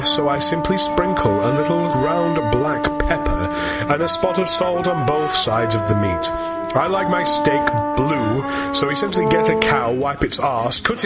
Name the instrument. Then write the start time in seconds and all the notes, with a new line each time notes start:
trombone
0.00 D4
3.99 E4
4.74 F#4
5.46 E4
6.92 D4
8.40 C#4
9.11 A3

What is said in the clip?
so I simply sprinkle a little round black pepper and a spot of salt on both sides of the meat. I like my steak blue, so essentially get a cow, wipe its arse, cut